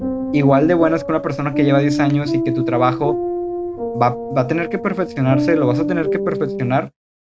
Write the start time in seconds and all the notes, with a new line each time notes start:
0.00 C4
0.78 C#4
1.51 D4
2.26 E4
3.03 F4
3.77 A#3
5.27 D4
6.01 G3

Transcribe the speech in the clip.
igual de buenas que una persona que lleva 10 años y que tu trabajo va, va a tener que perfeccionarse, lo vas a tener que perfeccionar,